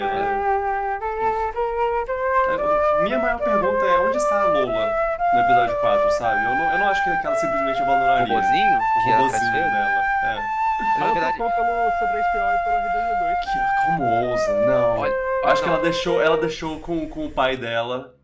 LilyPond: \new Staff \with { instrumentName = "flute" } { \time 4/4 \tempo 4 = 116 g'2 a'4 ais'4 | c''4 d''4 e''8 d''8 c''4 | d''4 e''4 f''4 d''4 | g''2 e''4 f''4 |
g''4 a''4 g''2 | a''2 f''2~ | f''2 g''4 f''8 dis''8 | d''4 c''2 ais'4 | }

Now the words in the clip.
Ela... É. Sim. Eu- Minha maior pergunta é onde está a Lola no episódio 4, sabe? Eu não, eu não acho que ela simplesmente o abandonaria. robozinho, O que era robozinho dela. É. Na Ela verdade, trocou pelo C3PO e pelo R2D2. Que, como ousa? Não. olha. Eu olha, acho que não, ela deixou, ela deixou com, com o pai dela.